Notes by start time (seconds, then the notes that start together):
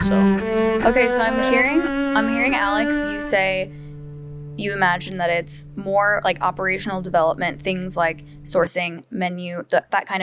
0.01 G3
0.39 A3
0.85 B3
1.26 C4
1.65 C#4
2.49 D4
3.31 D3